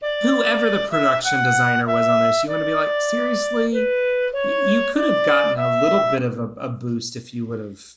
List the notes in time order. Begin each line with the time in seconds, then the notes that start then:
0.01 D5
0.91 E5
1.23 F#5
1.86 E5
2.47 D5
3.72 B4
4.33 C#5
4.95 D5
5.56 E5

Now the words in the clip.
whoever the production designer was on this, you want to be like, seriously, you could have gotten a little bit of a, a boost if you would have,